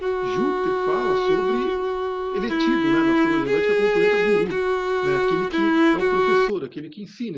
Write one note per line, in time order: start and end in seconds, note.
0.00 2.49 F#4
2.49 3.46 E4
3.46 4.46 G#4
4.50 5.50 F#4
5.52 6.00 E4
6.00 6.50 F#4